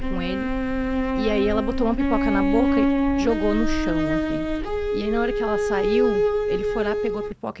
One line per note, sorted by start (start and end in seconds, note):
0.00 1.98 C4
1.98 3.28 C#4
3.28 4.62 D#4
4.64 7.31 G#4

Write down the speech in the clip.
com ele. E aí ela botou uma pipoca na boca e jogou no chão, assim. E aí na hora que ela saiu, ele foi lá, pegou a pipoca